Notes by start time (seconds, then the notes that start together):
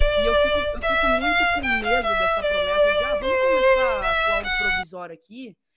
0.00 D5
0.82 E5
1.20 F5
1.62 G5
1.84 F5
2.03 E5
2.41 D5
3.21 C5
4.02 E5
4.43 F#5